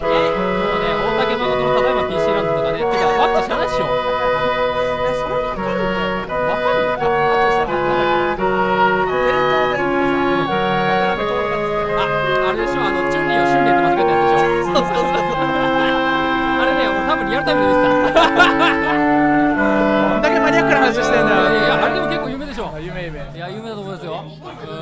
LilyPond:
<<
  \new Staff \with { instrumentName = "flute" } { \time 4/4 \tempo 4 = 86 e''2 dis''4 e''4 | fis''4 dis''2. | cis''4 dis''4 fis''4 gis''4 | ais''4 gis''2 fis''4 |
dis''2 cis''4 f''4 | g''8. ais''16 gis''4 g''2~ | g''2. fis''4 | e''2 d''2 | }
  \new Staff \with { instrumentName = "oboe" } { \time 4/4 b'1 | cis''4 b'2. | ais'4 b'4 cis''4 b'4 | ais'4 dis''4 cis''2~ |
cis''4 c''4 gis'2 | cis''4 c''2.~ | c''4 b'4 a'2 | b'4 a'8 g'8 fis'2 | }
  \new Staff \with { instrumentName = "clarinet" } { \time 4/4 gis'2 fis'4 gis'4 | fis'1~ | fis'2. f'4 | fis'2 f'4 ais'4 |
gis'4. fis'8 f'2~ | f'2 e'2~ | e'4 d'4 e'4 d'4~ | d'4 cis'4 a2 | }
  \new Staff \with { instrumentName = "bassoon" } { \time 4/4 e8 fis8 gis8 a8 b4 e4 | ais4 b2. | fis4 b4 ais4 gis4 | fis4 b4 cis'4 fis4 |
gis2 cis4 cis'4 | ais4 f4 c'2~ | c'4 b4 cis'4 d'4 | g4 a4 d2 | }
>>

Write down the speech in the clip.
もうね大竹誠のただいま PC ランドとかねてかワッチ知らないっしょ。えそれわかるんじゃないかな。わかんの？ああとさ、なんだっけあのーテレ東でやってたさ、うあの渡辺徹が出てたやつ。ああれでしょ？あのチュンリーを春麗って間違えたやつでしょ？そうそうそう。そ うあれね俺多分リアルタイムで見てた。どんだけマニアックな話してんだよっていうねいやいやいやあれでも結構有名でしょ。あ夢夢いや有名だと思いますよ。